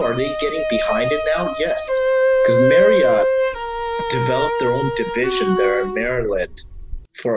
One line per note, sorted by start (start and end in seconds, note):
0.00 1.87 D#5
1.87 3.53 C5
3.53 5.20 A#4
5.22 6.06 F#4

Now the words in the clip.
are they getting behind it now? Yes, because Marriott developed their own division there in Maryland for